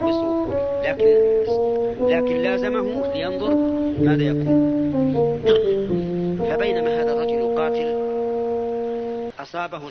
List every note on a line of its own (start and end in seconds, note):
0.00 0.48 E4
0.49 0.97 C#4
0.97 1.46 A3
1.46 1.95 A#3
1.99 2.94 B3
2.94 3.43 C#4
3.44 3.93 D4
3.97 4.46 D3
4.46 4.92 D4
4.92 5.14 C4
5.14 5.38 A#3
5.43 5.63 A3
5.63 5.87 G3
5.89 6.38 F3
6.39 9.30 A#3